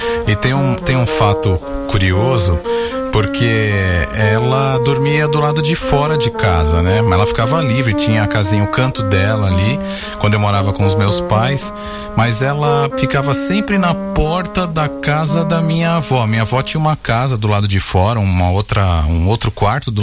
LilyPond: \new Staff \with { instrumentName = "bassoon" } { \time 4/4 \tempo 4 = 114 ais8 gis8 fis8 f8 dis4 cis4 | f4 ais8 c'8 cis'4 gis4 | a4 ais2 c'8 ais8 | a4 ais4 c'4 d'4 |
dis'4 c'4 g4 gis4 | cis8 dis8 f8 fis8 gis2 | ais8 c'8 cis'4 g4 gis4 | cis4 g4 gis2 | }